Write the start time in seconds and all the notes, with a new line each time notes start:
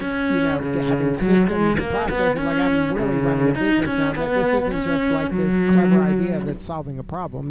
0.00 C#4
0.60 C#3
1.20 F#3
1.47 G#3
1.78 A#3
2.10 B3
2.36 C#4
2.99 C#3
3.55 D#4
3.85 C#4
4.15 B3
4.71 C#4
5.30 F#3